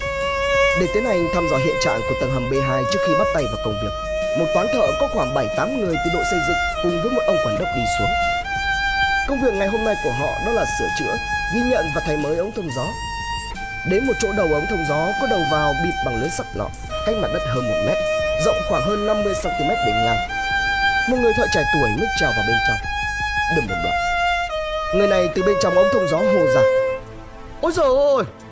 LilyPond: \new Staff \with { instrumentName = "violin" } { \time 4/4 \tempo 4 = 71 cis''4 c''2 cis''4 | dis''2. f''4 | dis''4 f''4 g''4 gis''4~ | gis''2. ais''4 |
g''1 | dis''2. f''4 | g''4 gis''4 g''4 gis''4 | f''4 dis''4 cis''4 c''4 | }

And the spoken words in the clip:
Để tiến hành thăm dò hiện trạng của tầng hầm B2 trước khi bắt tay vào công việc, một toán thợ có khoảng 7-8 người từ đội xây dựng cùng với một ông quản đốc đi xuống. Công việc ngày hôm nay của họ đó là sửa chữa, ghi nhận và thay mới ống thông gió Đến một chỗ đầu ống thông gió có đầu vào bịt bằng lưới sắt nọ, cách mặt đất hơn 1 mét, rộng khoảng hơn 50 cm bề ngang. Một người thợ trẻ tuổi mới trèo vào bên trong. Được một đoạn. Người này từ bên trong ống thông gió hô ra. Ôi giời ơi,